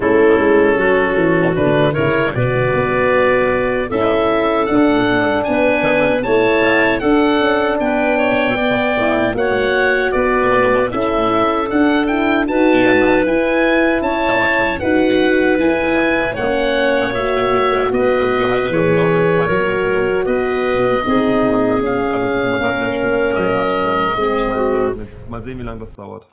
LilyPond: <<
  \new Staff \with { instrumentName = "oboe" } { \time 4/4 \tempo 4 = 77 a'2 b'8 cis''8 d''4~ | d''4 e''4 fis''4 gis''4 | a''4 fis''4 g''2 | fis''4 d''4 e''4 fis''8 g''8 |
a''4 gis''4 a''4 fis''4 | gis''4 fis''4 e''4 dis''4 | cis''2 dis''2 | f''2 dis''2 | }
  \new Staff \with { instrumentName = "clarinet" } { \time 4/4 e'4 fis'4. ais'8 b'4~ | b'4 a'2 b'4 | cis''4 a'4 b'8 cis''8 d''4 | cis''4 b'4 a'2 |
b'2 cis''4 b'4~ | b'4 cis''2 b'4~ | b'4 ais'4 b'4 gis'4~ | gis'4 ais'2 gis'8 fis'8 | }
  \new Staff \with { instrumentName = "horn" } { \time 4/4 cis'2 d'8 e'8 fis'4~ | fis'4 e'4 d'2 | e'4 d'2 b8 e'8 | fis'2 e'4 d'8 e'8 |
fis'4 e'2 fis'4 | e'4 cis'4 fis'2 | gis'4 fis'2 dis'4 | cis'2. c'4 | }
  \new Staff \with { instrumentName = "tuba" } { \time 4/4 a8 gis8 fis8 e8 d8 cis8 b,8 b8~ | b4 cis'4 d'4 b4 | a4 d'8 cis'8 b2 | ais4 b4 cis'4 d'4 |
dis'4 e'4 cis'4 dis'4 | e'4 ais2 b4 | e4 fis4 b4 c'4 | cis'4 ais4 fis4 gis4 | }
>>